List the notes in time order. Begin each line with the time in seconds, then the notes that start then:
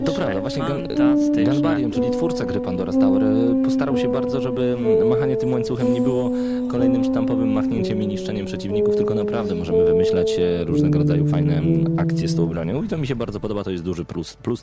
0.00 C#4
0.94 D4
1.94 B3
2.91 C4
3.89 B3
4.82 A3
5.78 B3
6.78 C4
7.75 F#3
8.68 G#3
9.69 A3
10.68 D3
11.61 E3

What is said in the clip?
To prawda, właśnie Gan- czyli twórca gry Pandora's Tower, e, postarał się bardzo, żeby mm, machanie tym łańcuchem nie było kolejnym sztampowym machnięciem i niszczeniem przeciwników, tylko naprawdę możemy wymyślać e, różnego rodzaju fajne akcje z tą bronią i to mi się bardzo podoba, to jest duży plus, plus